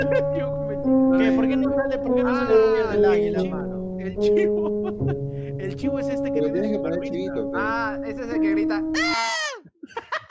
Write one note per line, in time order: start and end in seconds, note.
0.00 0.83 C#4
0.83 1.66 C4
1.66 2.06 C#4
2.06 2.47 B3
2.47 2.89 A3
2.92 3.33 G#3
3.33 4.16 F#3
4.16 4.99 G#3
5.00 5.82 C#3
5.82 8.31 C#4
8.31 9.14 D#4